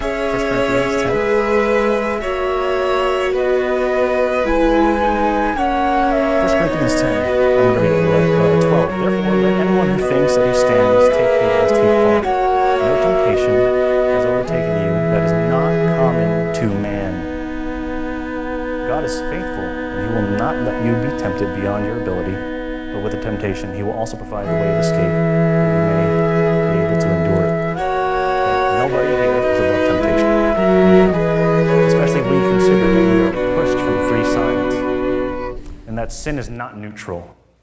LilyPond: <<
  \new Staff \with { instrumentName = "flute" } { \time 4/4 \tempo 4 = 54 e''2. dis''4 | gis''4 fis''8 e''8 dis''4 cis''4~ | cis''4 dis''4 e''4 fis''8 e''8 | dis''4 e''2 fis''4~ |
fis''1~ | fis''2 e''2~ | e''4 fis''4 dis''4 e''4 | dis''8 cis''4. b'2 | }
  \new Staff \with { instrumentName = "violin" } { \time 4/4 cis''4 b'4 cis''4 b'4~ | b'4 cis''4. b'4. | ais'4 b'2 cis''4 | b'1~ |
b'1~ | b'1~ | b'4 cis''4 b'4. ais'8 | b'4 ais'4 fis'2 | }
  \new Staff \with { instrumentName = "viola" } { \time 4/4 gis'2 fis'2 | e'8 dis'8 cis'4 dis'8 fis'8 gis'4 | fis'2 gis'4 fis'4~ | fis'4 gis'2 dis'4~ |
dis'1~ | dis'2 gis'2~ | gis'4 fis'2 e'8 fis'8 | gis'4 fis'8 e'8 d'2 | }
  \new Staff \with { instrumentName = "cello" } { \time 4/4 cis'4 gis4 ais4 b4 | gis4 ais4 b4 e4 | fis4 b4 ais8 gis8 ais4 | b4 e2 b4~ |
b1~ | b2 e2~ | e4 ais4 b8 dis'8 gis8 fis8 | e4 fis4 b,2 | }
>>